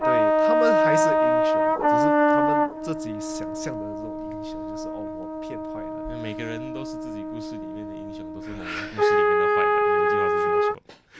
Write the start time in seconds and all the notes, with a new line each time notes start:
0.00 D#4
1.81 D4
2.69 D#4
8.97 G#4